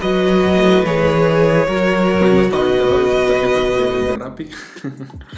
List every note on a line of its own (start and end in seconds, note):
0.00 0.83 F#3
0.00 0.84 F#4
0.00 1.67 B4
0.00 0.84 D#5
0.83 1.67 E3
0.83 1.66 G#4
0.83 2.51 C#5
1.66 2.50 F#3
1.66 4.15 F#4
1.66 2.50 A#4
2.50 4.15 B2
2.50 4.15 B4
2.50 4.15 D#5